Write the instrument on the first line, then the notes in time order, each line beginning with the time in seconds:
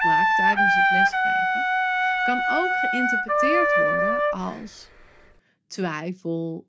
trumpet
0.00 A5
0.56 G5
1.12 F#5
3.28 D5